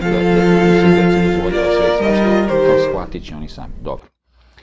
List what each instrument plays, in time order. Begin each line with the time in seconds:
0.00 cello F3, viola F4, violin A4 F5
1.49 cello A#3, violin A#4 D5
1.98 cello G3, viola D#4, violin D#5
2.22 viola F4
2.47 cello D#3, viola G4, violin C5